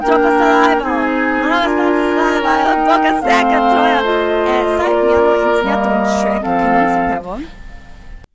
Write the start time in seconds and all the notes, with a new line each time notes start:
0.00 A#3 D4 A#4 G5
0.81 C4 D#4 G#4 G#5
1.62 D4 F4 A#4
2.42 D#4 G5
3.21 A3 C4 C5 F5
4.03 F4 D#5
4.79 A#3 A#4 D5
5.62 G3 A#3 D#5
6.40 F3 C4 A4 F5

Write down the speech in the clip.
troppa saliva, oh, non ho abbastanza saliva, hai la bocca secca, troia. E sai, mi hanno insegnato un trick che non sapevo